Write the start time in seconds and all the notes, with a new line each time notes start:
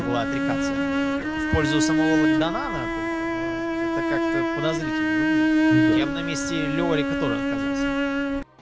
0.00 C#4
1.22 D#4
2.43 E4
4.80 D#4
6.02 C#4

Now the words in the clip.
было отрекаться? В пользу самого Лагдонана только. Но это как-то подозрительно выглядит. Да. Я бы на месте Леорика тоже отказался.